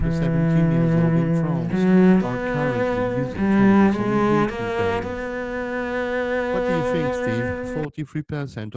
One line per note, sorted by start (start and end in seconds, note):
0.01 1.69 E3
1.72 2.20 F#3
2.20 3.32 B3
3.37 3.93 G3
3.93 4.49 G#3
4.49 5.03 A#3
5.03 7.83 B3